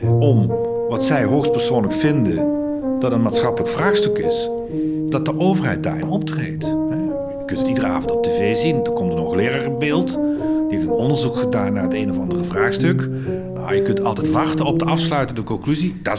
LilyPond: \new Staff \with { instrumentName = "tuba" } { \time 4/4 \tempo 4 = 127 ais,4 ais4 c'4 ais4 | dis'4 d'4 c'4 ais4 | gis4 ais4 dis2~ | dis2 dis'4 cis'4 |
c'4 ais2.~ | ais4 c'8 d'8 dis'4 ais4 | b4 c'4 f8 g8 c4 | fis4 g4 dis4 e4 | }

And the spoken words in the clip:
om wat zij hoogstpersoonlijk vinden dat een maatschappelijk vraagstuk is, dat de overheid daarin optreedt. Je kunt het iedere avond op tv zien, er komt een hoogleraar in beeld, die heeft een onderzoek gedaan naar het een of andere vraagstuk. Nou, je kunt altijd wachten op de afsluitende conclusie, daar